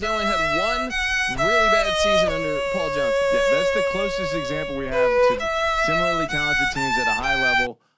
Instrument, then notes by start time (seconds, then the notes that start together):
violin
0.02 E5
0.89 F#5
1.38 E5
1.83 D#5
2.28 C#5
4.91 B4
5.39 E5
6.28 F#5
6.75 A5
7.23 G5